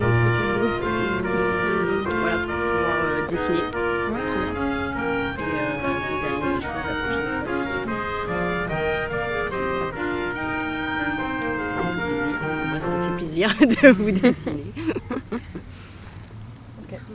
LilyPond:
<<
  \new Staff \with { instrumentName = "oboe" } { \time 4/4 \tempo 4 = 145 d''4. dis''8 f''4 d''4~ | d''8 dis''8 f''4 d''2 | dis''4 d''4 dis''4 f''4 | g''4 gis''2. |
fis''2 f''4 dis''4 | f''4 g''4 f''4 dis''4 | f''4 g''2. | f''2 g''4 c''4 | }
  \new Staff \with { instrumentName = "trumpet" } { \time 4/4 ais'2 c''4 ais'4~ | ais'4 c''4 ais'2 | gis'4 ais'4 gis'2 | ais'4 c''4 cis''4. c''8 |
ais'16 cis''16 ais'4. gis'8 ais'8 c''4 | d''4 dis''4 d''4 c''4 | ais'2. c''4~ | c''4 ais'2 a'4 | }
  \new Staff \with { instrumentName = "clarinet" } { \time 4/4 f'1 | g'4 f'2. | dis'4 f'4 dis'4 cis'4~ | cis'4 dis'4 f'8 fis'8 gis'8 f'8 |
ais8 dis'8 cis'8 dis'8 f'8 fis'8 gis'4~ | gis'4 ais'4. gis'8 g'4 | f'4 dis'2.~ | dis'4 d'4 dis'4 f'4 | }
  \new Staff \with { instrumentName = "double bass" } { \time 4/4 ais,4 ais4 a4 ais4 | a8 g8 a4 ais2 | b4 ais4 c'4 cis'4 | ais4 gis4 cis'8 dis'8 f'8 cis'8 |
dis'4 ais8 c'8 cis'4 gis4 | f4 dis4 ais4 c'4 | d'4 dis'4. d'8 c'8 ais8 | gis8 f8 ais4 dis4 f4 | }
>>